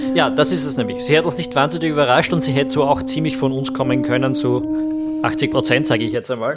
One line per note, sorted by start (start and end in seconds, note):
0.00 0.73 C4
0.73 2.27 B3
2.27 3.81 C4
3.82 4.59 D4
4.59 6.13 D#4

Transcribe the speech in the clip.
Ja, das ist es nämlich. Sie hat uns nicht wahnsinnig überrascht und sie hätte so auch ziemlich von uns kommen können, so 80 Prozent, sage ich jetzt einmal.